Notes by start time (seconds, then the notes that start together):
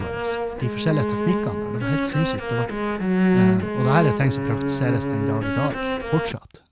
0.00 A#3
0.61 G#3
1.81 C#4
2.12 C4
2.38 A#3
2.70 G#3
2.99 F#3
3.61 G#3
4.23 C#3
5.42 C#4
5.73 C4
6.00 A#3